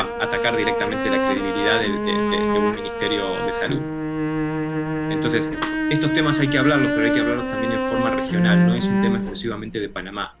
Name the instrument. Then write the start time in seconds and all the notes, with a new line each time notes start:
cello
0.00 A#3
0.91 C4
1.36 A#3
1.84 G#3
2.74 A#3
3.68 D#3
5.54 D#4
6.45 D4
7.36 C4
8.30 F3
8.79 G3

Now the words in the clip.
a atacar directamente la credibilidad de, un ministerio de salud. Entonces, estos temas hay que hablarlos, pero hay que hablarlos también en forma regional, no es un tema exclusivamente de Panamá.